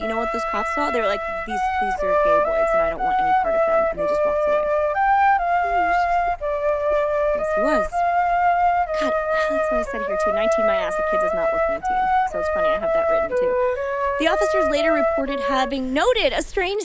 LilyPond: \new Staff \with { instrumentName = "flute" } { \time 4/4 \tempo 4 = 122 e''2. fis''4 | d''4 e''4 fis''4 e''4 | d''2 g''4 f''4~ | f''4 d''2 dis''4 |
f''2 dis''2 | cis''8 dis''8 e''4 dis''4 e''4 | fis''4 dis''4 e''4 b'4 | cis''4 dis''4 e''4 cis''4 | }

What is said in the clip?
you know what? Those cops saw. They were like, "These these are gay boys, and I don't want any part of them." And they just walked away. oh, he's just a. Yes, he was. God, that's what I said here too. 19 my ass. The kid does not look 19. So it's funny. I have that written too. The officers later reported having noted a strange